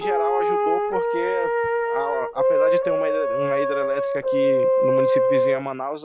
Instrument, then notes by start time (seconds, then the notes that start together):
horn
0.00 G#4
0.92 A#4
2.36 C5
2.81 C#5
4.22 C5